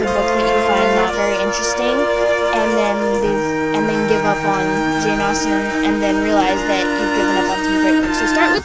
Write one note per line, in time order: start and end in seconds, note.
0.00 1.09 A3
0.00 3.21 F4
0.00 1.09 C5
0.00 1.07 F5
1.07 3.23 A#3
1.07 8.57 A#4
1.07 3.22 D5
3.22 5.36 D#3
3.22 6.43 D#4
3.22 6.43 G5
5.36 6.43 D#4
6.43 7.48 D4
6.43 7.51 F4
6.43 8.02 A#5
7.48 8.56 D#4
7.48 8.04 D#4
8.02 8.57 F4
8.02 8.56 A5